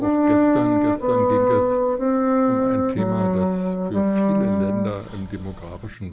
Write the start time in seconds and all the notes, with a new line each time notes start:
0.00 D4
1.00 B3
1.98 C4
2.95 F#3
3.92 G3